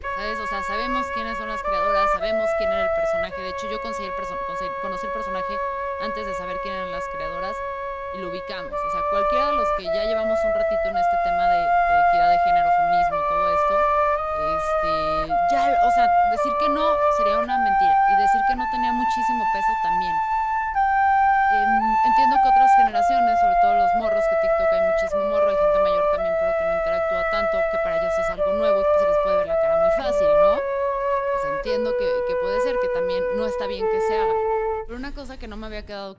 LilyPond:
\new Staff \with { instrumentName = "flute" } { \time 4/4 \tempo 4 = 55 cis''4. d''8 e''4 cis''4~ | cis''1 | d''4 e''4 f''2 | d''4 dis''4 f''4 d''4 |
g''4 a''2 g''4 | a''8 g''8 f''4 e''4 d''4 | e''2 d''4 e''8 d''8 | cis''4 b'2 a'4 | }